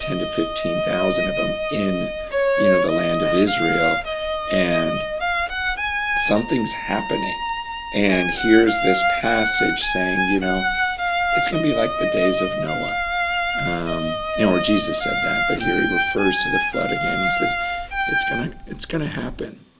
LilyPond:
\new Staff \with { instrumentName = "violin" } { \time 4/4 \tempo 4 = 104 dis''1 | cis''4 dis''4 f''4 dis''4~ | dis''4 f''8 fis''8 gis''4 ais''4~ | ais''2 gis''8 fis''8 f''4 |
fis''4 gis''4 fis''4 f''4 | dis''2 f''2 | dis''2 f''4 g''4 | gis''4 f''2 g''4 | }